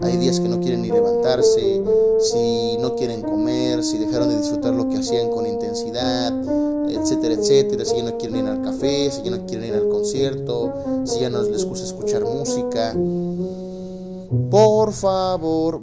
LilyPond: \new Staff \with { instrumentName = "tuba" } { \time 4/4 \tempo 4 = 130 f2 ais4 a8 g8 | a4 ais2 dis'4~ | dis'4 d'4 c'4 ais4~ | ais4 c'4 d'4 dis'4 |
gis4 ais4 c'4 cis'4 | fis4 gis4 cis4 cis'8 c'8 | ais8 gis8 fis4 gis8 ais8 b4 | f4 fis2 b,4 | }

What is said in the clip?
hay días que no quieren ni levantarse, si no quieren comer, si dejaron de disfrutar lo que hacían con intensidad, etcétera, etcétera, si ya no quieren ir al café, si ya no quieren ir al concierto, si ya no les gusta escuchar música, por favor